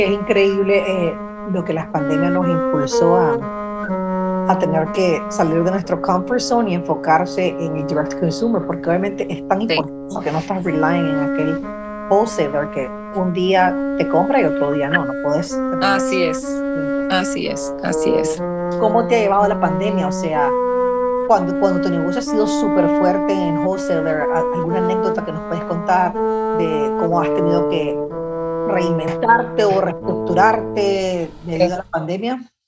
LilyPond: \new Staff \with { instrumentName = "bassoon" } { \time 4/4 \tempo 4 = 62 gis2 cis'8 c'8 ais8 gis8 | fis4 gis4 cis2~ | cis2. cis'4 | gis2 cis'2 |
c'4 cis'4 cis8 dis8 f4 | fis4 b4 cis'4 d'4~ | d'8 cis'8 b8 a8 gis4 a4 | d4 e2 a,4 | }